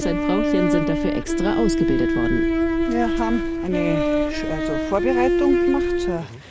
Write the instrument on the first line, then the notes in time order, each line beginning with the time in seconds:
viola
0.00 D4
1.27 E4
3.70 D4
4.31 D#4
4.97 F4